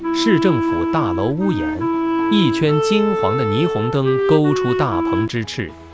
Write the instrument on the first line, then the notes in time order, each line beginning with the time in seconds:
clarinet
0.00 E4
1.37 D#4
1.76 E4
2.64 A4
4.02 G4
4.40 F#4
4.87 E4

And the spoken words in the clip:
市政府大楼屋檐，一圈金黄的霓虹灯勾出大鹏之翅，